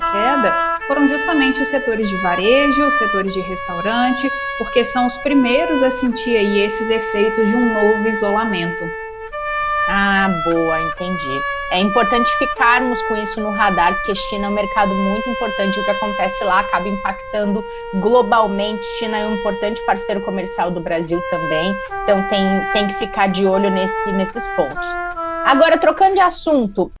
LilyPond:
\new Staff \with { instrumentName = "oboe" } { \time 4/4 \tempo 4 = 74 e'4 a'4. cis''8 d''4 | cis''2~ cis''8 b'4 a'8~ | a'2.~ a'8 d''8~ | d''8 e''8 d''8 cis''4 d''4 a'8~ |
a'8 d''4 c''2~ c''8~ | c''4. ais'2~ ais'8~ | ais'2 c''4 g'4~ | g'4 a'4 g'8 f'8 e'4 | }